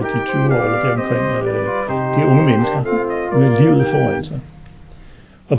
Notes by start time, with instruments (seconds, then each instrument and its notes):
0.00 tuba D#4, trombone G4, flute A#4, trumpet G5
0.26 flute C5
0.49 tuba B3, flute D5, trumpet F5
0.96 tuba C4, flute C5, trumpet D#5
1.40 tuba G3, flute B4, trumpet D5
1.65 trombone F4
1.87 tuba C3, trombone D#4, flute G4, trumpet C5
2.36 tuba C4
2.60 tuba A#3, trombone D4
2.83 tuba A3, trombone C4, flute F4, trumpet F5
3.08 trumpet D#5
3.30 tuba A#3, trombone A#3, trumpet D5
3.77 tuba D#3, flute G4, trumpet G5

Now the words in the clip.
at de er 20 år eller deromkring, øh, de er unge mennesker med livet foran sig. Og